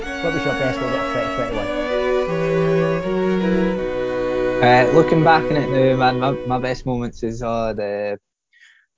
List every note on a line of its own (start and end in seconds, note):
0.00 1.50 A#3
0.00 1.51 C#4
0.00 1.87 C#5
0.00 0.75 F#5
0.75 1.50 E5
1.51 2.27 B3
1.51 1.89 D4
1.51 2.28 D5
1.87 2.25 F#4
1.87 3.00 B4
2.25 3.02 E3
2.25 3.00 G4
2.25 3.40 C#5
3.02 3.78 F#3
3.02 3.40 F#4
3.02 3.76 A#4
3.40 3.76 E4
3.40 6.77 B4
3.76 6.78 B2
3.76 6.76 D#4
3.76 6.76 F#4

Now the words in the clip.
what was your best moment of 2021? Uh, looking back on it now, man, my, my best moments is uh, the